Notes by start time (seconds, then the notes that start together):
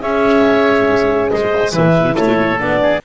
0.00 C#4 G#4 C#5 E5
1.29 G#3 C5 D#5
1.72 E3 E4 B4 E5
2.14 A3 A4 C#5
2.58 B3 D4 D5
2.82 G#4